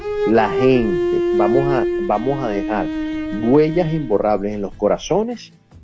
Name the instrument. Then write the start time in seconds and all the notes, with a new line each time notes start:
viola
0.00 G#4
0.36 G4
0.72 F4
2.12 D#4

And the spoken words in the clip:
la gente, vamos a, vamos a dejar huellas imborrables en los corazones